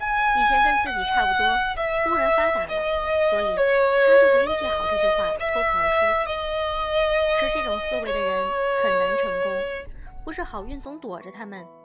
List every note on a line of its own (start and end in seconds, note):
0.00 0.85 G#5
0.85 1.75 F#5
1.76 2.66 E5
2.68 3.57 D#5
3.57 4.46 C#5
4.46 5.36 D#5
5.39 6.26 E5
6.26 8.05 D#5
8.06 9.85 C#5